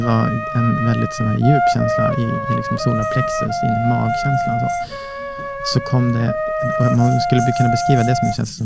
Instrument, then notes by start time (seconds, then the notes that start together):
flute
0.00 D#5
1.40 F5
1.76 D#5
2.10 C#5
2.77 D#5
3.47 F5
4.89 C#5
6.25 D#5
6.96 F5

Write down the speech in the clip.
var en väldigt sån här djup känsla i, i liksom solarplexus, in i magkänslan. Så. så kom det, och man skulle kunna beskriva det som en känsla